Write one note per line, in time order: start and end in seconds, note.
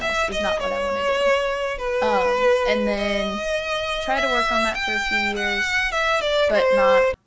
0.00 0.30 E5
0.32 0.59 D#5
0.59 1.78 C#5
1.78 2.96 B4
2.96 4.15 D#5
4.15 4.74 E5
4.74 5.33 G5
5.36 5.92 F#5
5.92 6.21 E5
6.21 6.50 D5
6.54 7.13 C5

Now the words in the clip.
else is not what I want to do. Um, and then try to work on that for a few years, but not